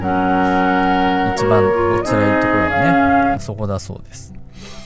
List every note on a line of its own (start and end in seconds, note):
0.00 1.36 F#3
0.00 1.35 C#4
0.00 2.02 A#4
0.00 1.36 F#5
1.35 2.03 A#3
1.35 1.69 F#4
1.35 2.01 C#5
1.74 2.03 F4
2.01 2.68 C4
2.01 2.71 D#4
2.01 3.37 G#4
2.01 2.69 D#5
2.68 3.36 C#4
2.68 3.37 C#4
2.68 3.37 F5